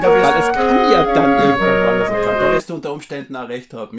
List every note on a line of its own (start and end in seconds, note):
0.00 0.55 A#3
0.00 0.54 A#4
0.00 0.52 C#5
0.00 1.04 F#5
0.54 1.06 C4
0.54 1.58 G#4
0.54 1.07 D#5
1.04 1.57 C#4
1.04 2.10 C#5
1.04 1.56 F5
1.58 2.06 F#3
1.58 2.10 A#4
1.58 2.60 D#5
2.06 2.58 G#3
2.06 2.34 G#4
2.06 2.60 C5
2.34 2.60 F#4